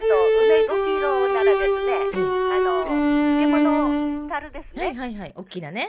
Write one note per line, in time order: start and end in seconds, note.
0.00 0.69 A4
0.69 2.12 G4
2.14 2.85 F#4
2.87 4.30 D4